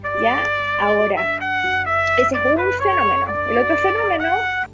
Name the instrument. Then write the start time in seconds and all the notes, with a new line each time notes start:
trumpet
0.03 D5
1.15 E5
1.40 F#5
1.85 E5
2.33 D5
2.57 B4
2.79 C#5
3.26 D5
4.19 F#5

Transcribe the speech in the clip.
¿Ya? Ahora, ese es un fenómeno. El otro fenómeno